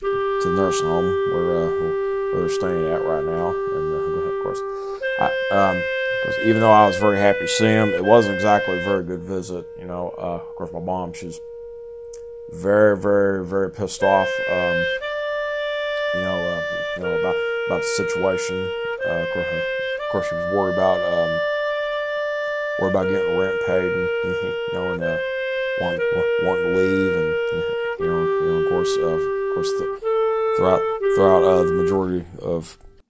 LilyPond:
\new Staff \with { instrumentName = "clarinet" } { \time 4/4 \tempo 4 = 60 g'1~ | g'4 c''2 b'4 | c''4 ais'2.~ | ais'2 c''4 d''4~ |
d''4 ais'2 c''4 | d''2. ais'4~ | ais'4 c''4 ais'2 | g'2 a'4 g'4 | }